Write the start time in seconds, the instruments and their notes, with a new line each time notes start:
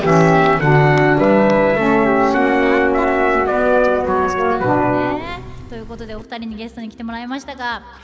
0.00 double bass E3, saxophone C#4, flute G4, trumpet E5
0.59 double bass D3, saxophone D4, flute F#4, trumpet F#5
1.17 double bass G3, flute B4, trumpet E5
1.75 double bass A3, saxophone C#4, flute A4
2.05 flute G4
2.33 double bass A#3, flute F#4, trumpet F#5
2.93 trumpet E5
3.46 saxophone B3, double bass B3, trumpet D5
4.05 double bass F#3, trumpet C#5
4.34 saxophone A#3
4.60 double bass B2, saxophone D4, trumpet B4